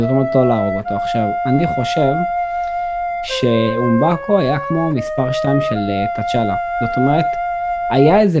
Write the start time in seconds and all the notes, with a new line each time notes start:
0.00 E5
0.84 F5
3.28 C5
4.11 C#5
4.94 D#5
5.74 F5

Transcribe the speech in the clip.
זאת אומרת לא להרוג אותו. עכשיו, אני חושב שאומבקו היה כמו מספר 2 של אה, תצ'אלה. זאת אומרת, היה איזה